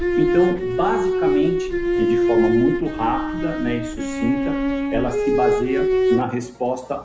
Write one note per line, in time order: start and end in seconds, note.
0.00 0.57 F4
0.58 1.70 F#4
1.70 2.83 F4
2.84 3.96 D#4
3.96 5.08 C#4
5.08 5.64 G#4
5.64 6.21 F#4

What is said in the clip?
Então, basicamente, e de forma muito rápida né, e sucinta, ela se baseia na resposta